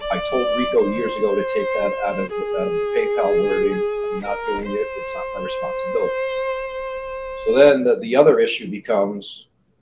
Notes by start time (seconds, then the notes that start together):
0.00 D5
0.78 C5
2.29 G#4
4.23 A#4
4.64 C5